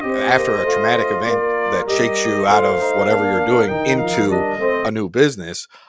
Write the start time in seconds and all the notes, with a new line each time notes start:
0.00 C4 G4 C5 D#5
0.35 A#3
0.62 A3 F4
1.23 A#3 A#4 D5
1.85 G3 G4 D#5
2.46 A3 F4 C5 F5
2.80 D#4
3.05 A#3 D4 A#4
3.67 D#3 D#4 G5
3.98 F3 F5
4.28 G3 D4 D#5
4.57 A3 C4 C5